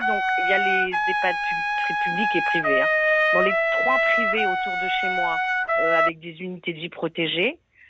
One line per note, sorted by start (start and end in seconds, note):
0.00 0.87 F#5
0.91 2.63 G#5
2.63 3.47 D#5
3.47 4.34 E5
4.36 5.66 F#5
5.67 6.09 E5